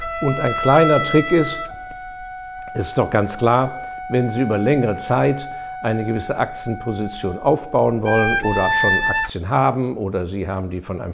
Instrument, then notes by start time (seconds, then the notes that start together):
oboe
0.00 E5
1.68 F#5
8.04 G5
8.43 A5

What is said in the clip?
Und ein kleiner Trick ist, ist doch ganz klar, wenn Sie über längere Zeit eine gewisse Aktienposition aufbauen wollen oder schon Aktien haben oder Sie haben die von einem